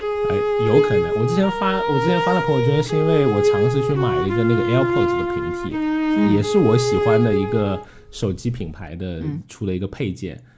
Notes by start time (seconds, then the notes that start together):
0.00 G#4
1.42 A#4
2.88 G#4
3.95 F#4
4.28 F4
5.70 D#4
6.41 G#4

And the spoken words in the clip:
哎，有可能。我之前发，我之前发了朋友圈，是因为我尝试去买了一个那个 AirPods 的平替，也是我喜欢的一个手机品牌的出了一个配件，